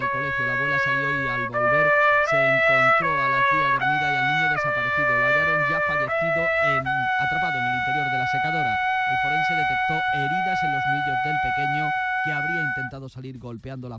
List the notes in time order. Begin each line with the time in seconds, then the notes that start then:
0.00 C#5
1.52 D5
2.26 E5
3.02 C#5
3.80 F#5
4.55 D5
6.08 E5
6.85 F#5